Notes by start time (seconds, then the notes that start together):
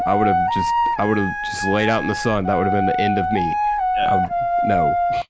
0.00 F#5
0.48 A#5
0.95 G#5
2.42 F#5
3.35 G#5
3.78 F#5
4.28 F5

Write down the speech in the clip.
I would have just I would have just laid out in the sun. That would have been the end of me. Yeah. Um, no,